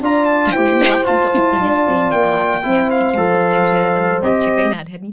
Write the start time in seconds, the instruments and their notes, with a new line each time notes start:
0.00 tuba D4, trombone F4, horn D5, trumpet A#5
0.25 trumpet A5
0.51 tuba E4, trombone G4, horn C5, trumpet G5
1.03 trombone F4, tuba F4, trumpet A5
1.32 tuba E4
1.59 tuba D4, horn D5
1.87 tuba C4
2.11 tuba A#3, trumpet G5
2.62 tuba C4, trombone E4, horn C5
2.90 trumpet F5
3.16 tuba F3, trombone A4
4.22 tuba C4, trombone G4, trumpet D#5